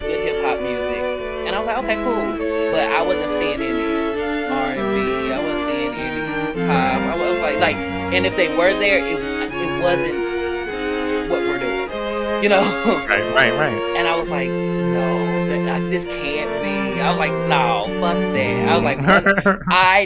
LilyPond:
<<
  \new Staff \with { instrumentName = "violin" } { \time 4/4 \tempo 4 = 101 d''2. e''4 | cis''4 d''4 e''4 f''4 | e''4 d''4 g''4 f''4~ | f''2 dis''4 f''8 fis''8 |
gis''4 fis''2 f''4 | dis''4 f''4 dis''4 cis''4 | c''2. d''4~ | d''4 c''4 d''4 ais'4 | }
  \new Staff \with { instrumentName = "violin" } { \time 4/4 a'4 b'2. | a'4. gis'8 a'2 | g'4 f'8 ais'4. a'8 ais'8 | c''4 ais'4. gis'4. |
cis''8 b'8 ais'4 gis'4. ais'8 | c''4 cis''4 c''4 ais'4 | a'2. ais'4~ | ais'2 a'4 g'4 | }
  \new Staff \with { instrumentName = "viola" } { \time 4/4 fis'2. e'4~ | e'4 d'4 e'4 d'8 c'8 | ais8 c'8 d'4 dis'8 d'8 c'4 | f'8 dis'8 cis'4 dis'4 cis'8 dis'8 |
f'2 dis'4 f'8 fis'8 | gis'2 f'2~ | f'1 | g'2 d'2 | }
  \new Staff \with { instrumentName = "cello" } { \time 4/4 d'8 cis'8 b4 a4 gis4 | a4 b4 cis'4 d'4 | g8 a8 ais4 dis4 f8 g8 | a4 ais4 c'4 cis'4 |
cis4 ais4 c'4 cis'4 | gis4 cis'4 a4 ais4 | f2. ais8 a8 | g8 f8 e4 fis4 g4 | }
>>